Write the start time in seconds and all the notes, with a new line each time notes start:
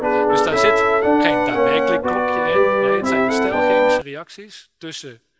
0.00 B3 D4 G#4 B4
0.28 A4
0.49 C#4 E4 A4 E5
1.02 D4 F#5
1.27 B4
1.53 A#3 C#4 C#5
2.01 B3 F#4 B4 D5
2.52 G3 G4
3.00 C4 E4 G4 E5
3.28 A4 F#5
3.51 B3 D4 B4 G5